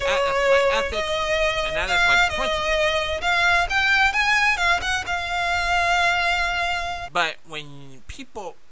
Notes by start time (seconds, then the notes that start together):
0.00 C#5
0.91 D#5
1.87 F5
2.29 D#5
3.21 F5
3.69 G5
4.12 G#5
4.57 F5
4.81 F#5
5.06 F5